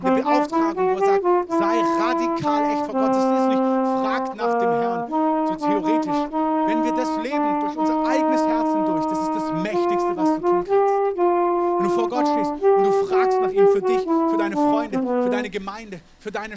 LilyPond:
\new Staff \with { instrumentName = "saxophone" } { \time 4/4 \tempo 4 = 124 c'8 d'8 e'8 fis'8 g'8 f'8 e'4~ | e'4 d'4 c'2~ | c'4 ais4. dis'4 d'8 | dis'8 d'8 dis'2 d'4 |
dis'1 | f'4 dis'8 f'8 g'4 f'4~ | f'4 d'4 g'4 fis'4 | g'8 fis'8 e'4 d'8. c'16 b4 | }